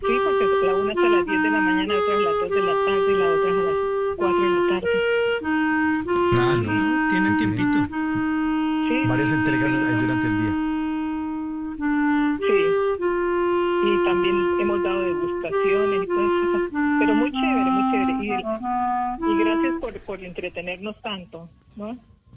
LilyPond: \new Staff \with { instrumentName = "clarinet" } { \time 4/4 \tempo 4 = 97 g'4. f'8 dis'4 gis'4 | g'2~ g'8. f'4 ais'16~ | ais'8. dis'4 f'4 dis'4~ dis'16~ | dis'16 d'8 dis'2.~ dis'16~ |
dis'2. d'4 | g'4 f'2.~ | f'4 g'4 f'4 d'4 | c'4. b16 a16 b4 e'4 | }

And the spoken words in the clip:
Sí, porque la una es a las 10 de la mañana, la otra es a las 2 de la tarde y la otra es a las 4 de la tarde. Ah, no. No, tienen tiempito. Sí, Varias sí, sí, entregas son- durante el día. Sí. Y también hemos dado degustaciones y todas esas cosas. Pero muy chévere, muy chévere. Y, gracias por, por entretenernos tanto, ¿no?